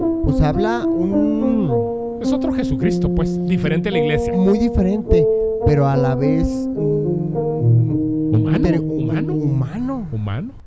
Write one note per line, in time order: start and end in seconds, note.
0.00 0.26 E4
0.26 0.54 C4
0.54 0.80 F4
0.80 1.08 E4
1.11 1.40 D4
1.40 1.68 C4
1.68 2.23 A#3
2.23 2.79 C4
2.79 3.91 F3
3.91 5.05 A#3
5.07 5.60 A3
5.60 5.88 A#3
5.93 6.20 B3
6.20 6.75 C4
6.75 7.03 G#3
7.03 7.32 F3
7.34 7.60 A#3
7.60 7.88 A#2
7.89 9.59 D#3